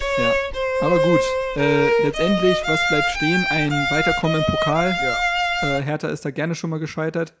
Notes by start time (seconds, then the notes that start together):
0.00 C#5
0.53 C5
1.57 A#4
2.13 D#5
2.63 F5
3.14 G5
3.70 F5
4.24 D#5
4.75 F5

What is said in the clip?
Ja. Aber gut, äh, letztendlich, was bleibt stehen? Ein Weiterkommen im Pokal. Ja. Äh, Hertha ist da gerne schon mal gescheitert.